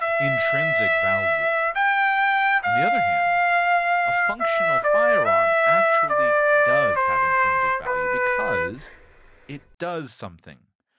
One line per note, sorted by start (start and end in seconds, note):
0.00 1.74 E5
1.75 2.62 G5
2.63 4.37 F5
4.39 4.83 E5
4.83 5.25 D5
5.25 6.09 E5
6.09 6.95 D5
6.95 7.82 C5
7.85 8.72 B4